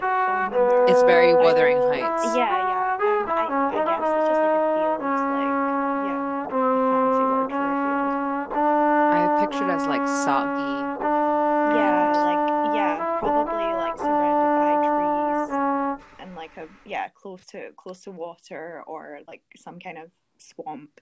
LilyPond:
\new Staff \with { instrumentName = "trombone" } { \time 4/4 \tempo 4 = 120 fis'4 b2. | e'4 fis'4 gis'8 e'8 cis'8 dis'16 e'16 | dis'2 cis'2~ | cis'4 c'2 cis'4~ |
cis'4 d'2 cis'4~ | cis'2 d'2~ | d'2 e'8 d'8 e'4 | d'2. cis'4 | }